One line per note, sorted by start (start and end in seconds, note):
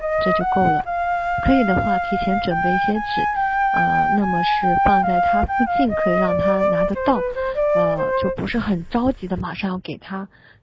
0.00 0.40 D#5
0.40 0.82 F#5
0.85 2.50 F5
2.50 2.92 G5
2.93 3.35 G#5
3.35 4.19 G5
4.20 4.62 G#5
4.62 5.03 G5
5.03 5.45 F5
5.47 5.66 G5
5.66 5.87 F5
5.88 6.27 D#5
6.27 6.90 D5
6.94 7.13 C5
7.13 7.34 B4
7.34 7.54 C5
7.54 7.96 D5
7.96 8.38 C5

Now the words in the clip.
这就够了。可以的话，提前准备一些纸，呃，那么是放在他附近，可以让他拿得到，呃，就不是很着急的马上要给他，